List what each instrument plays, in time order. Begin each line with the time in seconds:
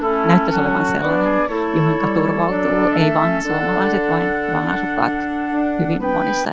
0.00 bassoon A3, clarinet C#4, oboe E4, flute A4
0.52 bassoon F#3, oboe F#4
0.99 bassoon B3, clarinet D4, flute D5
1.23 oboe G#4
1.48 bassoon A3, clarinet E4, oboe A4, flute C#5
1.99 bassoon G3
2.48 bassoon F#3, clarinet D4, flute D5
2.74 bassoon D3
2.92 bassoon A3, flute E5
3.20 clarinet C#4
3.42 bassoon D3, clarinet D4, flute F#5
5.51 bassoon D4
5.99 bassoon B3, oboe B4, flute G5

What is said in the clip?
näyttäisi olevan sellainen, johon turvautuu ei vain suomalaiset, vaan, vaan asukkaat hyvin monissa